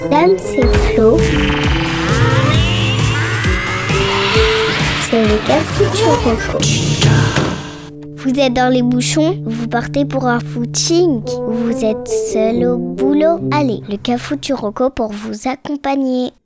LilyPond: \new Staff \with { instrumentName = "tuba" } { \time 4/4 \tempo 4 = 139 e8 fis8 gis4 a4 d4 | e4 a,2. | fis4 g4 a4 d4~ | d1~ |
d1~ | d1~ | d2 b4 c'8 b8 | a8 g8 f4 g4 c4 | }